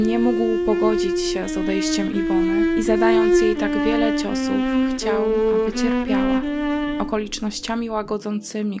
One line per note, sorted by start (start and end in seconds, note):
0.00 1.42 F4
1.42 2.13 D#4
2.14 2.85 E4
2.85 3.55 F4
3.55 4.27 D4
4.28 4.99 C4
5.01 5.73 A3
5.73 6.06 B3
6.06 6.41 C4
6.41 7.13 D4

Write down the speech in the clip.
nie mógł pogodzić się z odejściem Iwony i zadając jej tak wiele ciosów, chciał, aby cierpiała okolicznościami łagodzącymi,